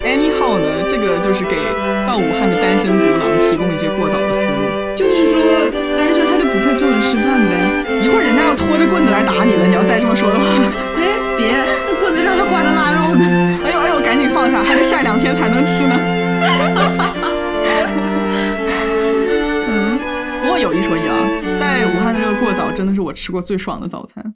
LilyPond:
<<
  \new Staff \with { instrumentName = "violin" } { \time 4/4 \tempo 4 = 84 d''2 e''4 f''4 | e''4 d''2 c''4 | d''4 e''8 f''8 g''4 f''4 | e''4 d''2 e''4~ |
e''4 f''4 a''4 g''4~ | g''8 f''2.~ f''8 | d''4 e''2 fis''4 | gis''4 a''4 fis''4 gis''4 | }
  \new Staff \with { instrumentName = "violin" } { \time 4/4 a'4 g'4 b'4 a'4 | g'8 a'8 b'2 a'4 | g'2. a'8 b'8 | c''2 b'4 c''4~ |
c''2. d''4 | c''4 a'2. | f'4 ais'4 a'2 | b'4 cis''4 a'4 b'4 | }
  \new Staff \with { instrumentName = "viola" } { \time 4/4 fis'4 g'2 c'8 d'8 | e'8 f'8 g'2 e'4 | d'4 c'4 d'4 c'8 d'8 | e'8 c'8 a'4 g'2~ |
g'4 c'4 f'2 | e'4 c'2. | d'2 cis'4 d'4~ | d'4 e'4 d'16 a8. b4 | }
  \new Staff \with { instrumentName = "cello" } { \time 4/4 c'4. b8 a8 g8 a8 b8 | c'4 g2 a4 | b4 c'4 b4 a4 | g4 fis4 g4 c'4~ |
c'8 ais8 a8 g8 f4 ais4 | c'4 f2. | ais8 a8 g4 a4 d'8 cis'8 | b4 a4 fis4 gis4 | }
>>